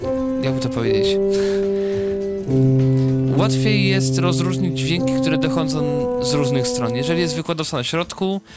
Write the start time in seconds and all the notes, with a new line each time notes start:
0.02 C4
0.82 G3
2.47 C3
4.97 C4
5.75 B3